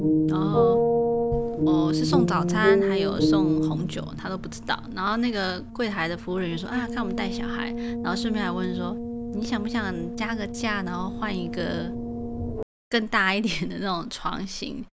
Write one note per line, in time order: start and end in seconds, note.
0.00 0.53 D#3
0.53 1.57 A#3
1.57 2.10 D#3
2.11 2.62 F3
2.62 3.14 G3
3.18 3.69 D#3
3.69 12.63 A#3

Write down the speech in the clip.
然后。哦，是送早餐，还有送红酒，他都不知道。然后那个柜台的服务人员说：“啊，看我们带小孩，然后顺便还问说，你想不想加个价，然后换一个更大一点的那种床型，